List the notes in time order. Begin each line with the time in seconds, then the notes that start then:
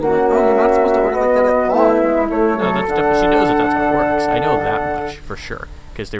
0.00 A#3 C#4 F#4 F#5
0.29 E5
1.11 B3 D#5
1.69 A3 E4 E5
2.02 G#3
2.28 A3 C#5
2.59 F#3 A4
2.87 D3 D4 F#5